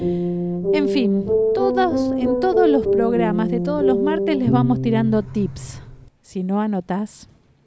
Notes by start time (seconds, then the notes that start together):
0.00 F3
0.63 G3
1.26 A3
1.57 B3
1.90 C4
2.23 B3
2.51 A3
2.84 G3
3.13 F3
3.79 G3
4.45 C3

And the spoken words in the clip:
En fin, todos, en todos los programas de todos los martes les vamos tirando tips. Si no anotás,